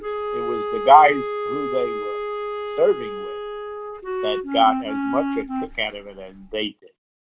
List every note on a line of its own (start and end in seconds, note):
0.00 4.01 G#4
4.02 4.43 F#4
4.43 4.62 C#4
4.62 4.83 C4
4.83 5.45 C#4
5.45 5.65 C4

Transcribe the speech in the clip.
It was the guys who they were serving with that got as much a kick out of it as they did.